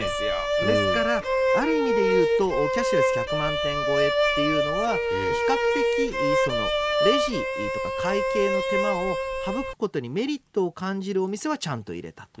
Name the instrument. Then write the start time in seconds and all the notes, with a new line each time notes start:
violin
0.00 D5
1.23 C5
1.61 A#4
2.49 C5
3.27 D5
4.86 A#4
6.12 C5
6.49 D5
7.30 C5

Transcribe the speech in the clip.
ですよ。ですから、ある意味で言うと、キャッシュレス100万点超えっていうのは、ええ。比較的、その、レジとか会計の手間を省くことにメリットを感じるお店はちゃんと入れたと。